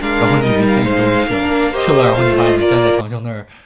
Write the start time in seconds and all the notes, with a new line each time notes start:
0.00 G#3 D4 A#4 F5
0.41 G3 D#4 D#5
0.67 F5
0.84 G#3 C5
1.27 A#3 D4 A#4
1.71 G4 C5 D#5
2.14 A3 F4 F5
2.37 D#5
2.59 A#3 A#4 D5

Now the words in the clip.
然后你有一天你终于去了，去了，然后你发现你站在长城那儿